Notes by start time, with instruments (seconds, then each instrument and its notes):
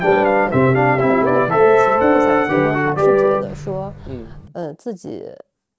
0.00 tuba G3, trombone D4, horn B4, trumpet G5
0.24 trumpet F5
0.51 tuba C3, trombone C4, horn G4, trumpet E5
0.74 trombone D4, trumpet F5
0.99 tuba C4, trombone E4, trumpet E5
1.25 tuba B3, trumpet D5
1.49 tuba A3, trombone A4, horn C5, trumpet E5
2.00 tuba D4, trumpet F#5
2.47 tuba D3, trombone G4, horn B4
2.72 trombone F#4, horn A4
2.95 tuba G3, trombone G4, horn B4, trumpet D5